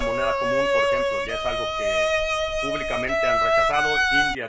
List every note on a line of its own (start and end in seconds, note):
0.00 1.28 C#5
1.28 3.06 D#5
3.08 3.73 E5
3.73 4.35 F#5